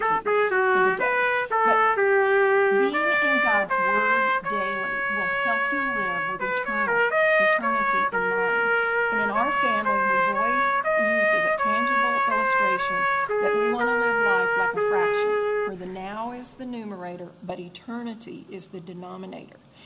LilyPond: \new Staff \with { instrumentName = "trumpet" } { \time 4/4 \tempo 4 = 122 a'8 gis'8 fis'4 b'4 a'4 | g'2 d''4. c''8~ | c''4 cis''2.~ | cis''4 b'8 cis''8 ais'8 dis''4 cis''8~ |
cis''8 ais'2~ ais'8 cis''4 | c''4 cis''4 dis''4. cis''8~ | cis''4 c''4 cis''4 gis'4 | ais'2 gis'2 | }